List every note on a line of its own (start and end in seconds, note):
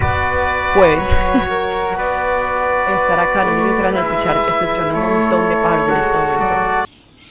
0.00 0.98 B3
0.00 3.92 F#4
0.00 1.45 B4
0.00 0.97 D5
0.97 1.95 F#3
0.97 1.95 C#5
1.49 1.96 A#4
1.95 3.42 B3
1.95 4.91 B4
1.95 3.94 D5
3.45 3.94 A3
3.92 4.90 G#3
3.92 5.88 E4
3.92 4.93 E5
4.90 5.88 A3
4.90 6.85 A4
4.90 6.39 C#5
5.89 6.39 G#3
5.89 6.85 F#4
6.39 6.85 F#3
6.39 6.85 D5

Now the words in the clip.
jueves, estar acá, no sé si se van a escuchar, estoy escuchando un montón de pájaros en este momento,